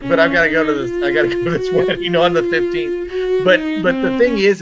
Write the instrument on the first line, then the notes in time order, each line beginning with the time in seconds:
viola
0.01 C#4
0.41 D#4
0.78 F4
1.55 F#4
1.94 F4
3.09 F#4
3.45 D#4
3.84 C4
4.23 C#4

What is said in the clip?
but i've got to go to this i got to go to this wedding on the 15th but but the thing is